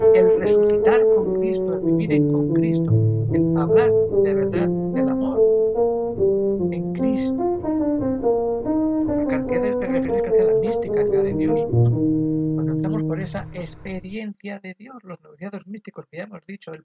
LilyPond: \new Staff \with { instrumentName = "tuba" } { \time 4/4 \tempo 4 = 146 a4 gis4 a4 fis4~ | fis8 e8 d4 e4 a,4 | e4 a4 g4 f4 | c'4 a4 ais4 g4 |
f4 c'4 f'8 dis'8 d'8 c'8 | ais4 dis'4 d'8 c'8 b4 | c'8 ais8 a4 ais8 gis8 g8 dis8 | ais8 ais,8 dis2. | }